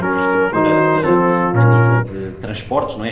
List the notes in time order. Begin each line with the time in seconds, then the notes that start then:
0.00 F#3 C#4 A#4
0.52 D#3 D#4 F#4 C5
1.02 F3 C4 F4 A4
1.53 A#2 C#4 A#4